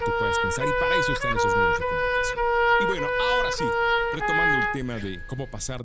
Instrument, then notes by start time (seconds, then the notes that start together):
oboe
0.00 A#4
0.59 B4
1.20 C#5
1.35 A#4
1.80 B4
2.36 A#4
2.96 B4
3.57 A#4
4.19 G#4